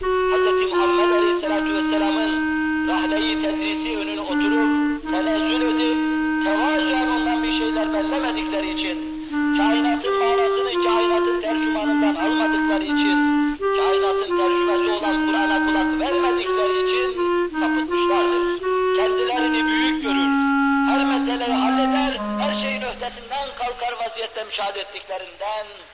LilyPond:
\new Staff \with { instrumentName = "clarinet" } { \time 4/4 \tempo 4 = 84 fis'4 f'4 dis'2~ | dis'2 d'4 dis'4~ | dis'1~ | dis'4 d'4 g'4 f'4 |
dis'8 d'8 dis'4 d'4 g'4 | f'4 dis'4. f'8 fis'4 | f'8 dis'8 f'4 fis'4 dis'4 | cis'2 c'4 gis4 | }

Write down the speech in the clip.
Hz. Muhammed Aleyhisselatü Vesselam'ın rahleyi tedrisi önüne oturup, tenezzül edip, tevazen ondan bir şeyler bellemedikleri için, kainatın manasını kainatın tercümanından almadıkları için, kainatın tercümesi olan Kur'an'a kulak vermedikleri için sapıtmışlardır. Kendilerini büyük görür, her meseleyi halleder, her şeyin ötesinden kalkar vaziyette müşahede ettiklerinden,